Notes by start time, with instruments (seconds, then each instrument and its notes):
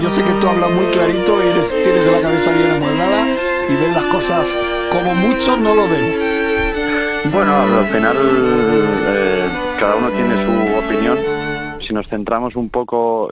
0.00 cello G3, viola G4, violin A#4 D#5
0.58 cello A3, viola F4, violin C5
1.12 cello A#3, violin A#4 D5
1.68 cello C4, viola D#4, violin A4 C5
2.23 cello D4, viola F4, violin A#4 F5
2.80 viola C4, cello E4, violin C5 A#5
3.36 cello F4, viola F4, violin A5
3.66 cello E4
3.93 cello D4, violin D5
4.22 cello C4
4.47 cello A#3, violin G5
5.06 cello C4, viola E4, violin C5
5.37 violin A#4
5.59 cello C#4, violin A4 A5
6.20 violin G5
6.73 cello D4, viola D4, violin F#5
7.31 cello G3, violin B4 E5
7.86 cello A3, viola C#4, violin A4
8.41 cello D3, viola D4, violin F#5
8.99 cello D4
9.28 cello C#4
9.53 cello B3, violin B4
9.84 cello A3
10.10 cello G3, violin E5
10.66 cello A3, viola C#4, violin A4
11.22 cello D3, viola A3, violin F#5